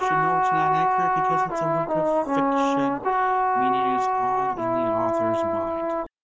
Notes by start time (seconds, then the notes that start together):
0.00 F#4
1.50 E4
1.87 D#4
2.25 C#4
3.04 F#4
4.56 E4